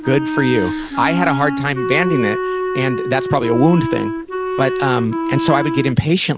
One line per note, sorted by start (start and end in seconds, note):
0.00 0.85 D#4
0.90 1.72 C#4
1.72 3.38 F#4
3.38 4.23 E4
4.28 5.07 F#4
5.07 5.92 E4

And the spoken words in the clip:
Good for you. I had a hard time abandoning it, and that's probably a wound thing. But um, and so I would get impatient.